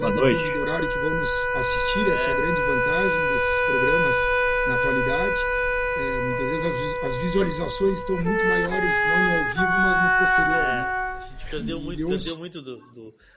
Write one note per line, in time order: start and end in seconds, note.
0.00 8.24 B4
8.24 8.68 A4
8.70 9.55 G#4
9.55 11.29 F#4